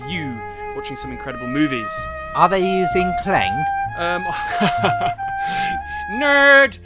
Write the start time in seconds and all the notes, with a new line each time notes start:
0.00 G#4
1.28 D#5
2.59 F5
3.23 G5
3.87 G#5
4.50 F5
5.17 G5
5.79 G#5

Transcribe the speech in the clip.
you, watching some incredible movies. Are they using Clang? Um, nerd.